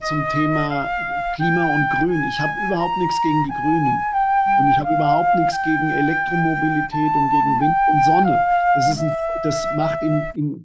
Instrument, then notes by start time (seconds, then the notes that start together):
flute
0.00 D#5
0.69 F5
1.38 G5
2.08 G#5
2.77 A#5
3.49 G#5
4.13 G5
4.83 F5
5.51 G5
6.91 A5
7.60 G5
8.24 F5
8.95 E5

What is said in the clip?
zum Thema Klima und Grün. Ich habe überhaupt nichts gegen die Grünen. Und ich mhm. habe überhaupt nichts gegen Elektromobilität und gegen mhm. Wind und Sonne. Das, ist ein, das macht in, in